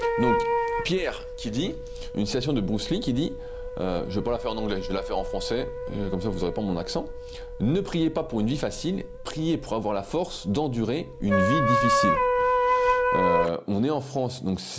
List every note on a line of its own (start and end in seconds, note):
0.00 0.87 A#4
0.87 11.29 B4
11.29 12.15 C#5
12.15 13.46 B4